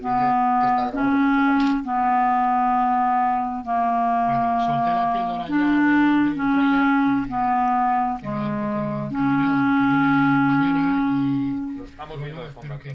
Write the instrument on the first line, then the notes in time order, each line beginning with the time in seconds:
clarinet
0.00 B3
0.92 C#4
1.84 B3
3.64 A#3
5.48 D4
6.35 C#4
7.27 B3
8.21 G#3
9.10 C#4